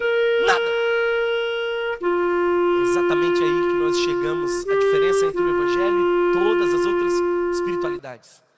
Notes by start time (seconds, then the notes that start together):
0.00 A#4
2.00 F4
4.65 G4
5.33 F4